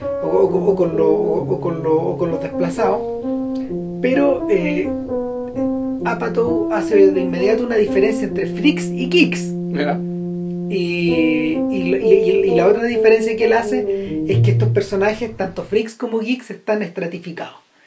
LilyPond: \new Staff \with { instrumentName = "tuba" } { \time 4/4 \tempo 4 = 130 cis'4 f8 fis8 gis4 cis4~ | cis4 cis'8 c'8 ais4 c'4 | f4 f'8 e'8 d'8 c'8 b4 | c'4 f4 e'4 d'8 c'8 |
b4 c'4 f2~ | f1 | b4 c'4 a4 ais4 | a4 ais8 gis8 g8 dis8 ais,4 | }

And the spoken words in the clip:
o, con, los, o, con, los, con los desplazados, pero eh, Apatow hace de inmediato una diferencia entre freaks y geeks. Y, y, y, la otra diferencia que él hace es que estos personajes, tanto freaks como geeks, están estratificados.